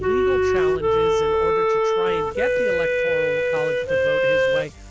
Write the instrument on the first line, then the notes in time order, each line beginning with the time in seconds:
clarinet
0.00 F#4
0.79 A4
2.34 B4
3.86 C5